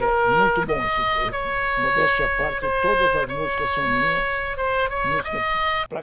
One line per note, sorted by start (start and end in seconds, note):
0.00 0.65 A#4
0.68 1.31 D#5
1.31 2.61 C#5
2.61 3.26 C5
3.28 4.57 C#5
4.57 4.89 C5
4.89 5.22 C#5
5.24 5.86 D#5